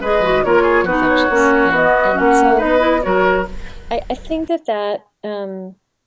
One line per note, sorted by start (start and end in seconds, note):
0.00 0.43 G#3
0.00 0.23 G#4
0.00 0.44 B4
0.00 0.43 D#5
0.23 0.45 F#4
0.43 0.84 A#3
0.43 0.86 F4
0.43 0.62 A#4
0.43 0.85 C#5
0.62 0.84 G#4
0.84 1.27 B3
0.84 1.30 D#4
0.84 2.57 F#4
0.84 1.07 B4
1.08 1.73 C#5
1.29 1.70 A#3
1.29 1.74 C#4
1.70 2.13 B3
1.70 2.12 B3
1.70 2.17 D#5
2.12 2.56 C#4
2.12 2.59 F#5
2.19 2.62 A#3
2.56 3.05 B3
2.56 2.77 D#4
2.56 3.00 B4
2.56 3.01 D#5
2.78 3.00 E4
3.01 3.48 F#3
3.01 3.45 F#4
3.01 3.48 A#4
3.01 3.45 C#5